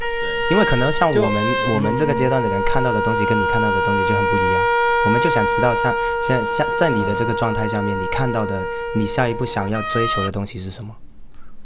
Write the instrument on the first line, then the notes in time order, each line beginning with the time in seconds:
oboe
0.00 A#4
1.21 C5
1.82 A#4
9.73 D#5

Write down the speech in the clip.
对，因为可能像我们我们这个阶段的人看到的东西跟你看到的东西就很不一样，我们就想知道像现在像在你的这个状态下面，你看到的你下一步想要追求的东西是什么？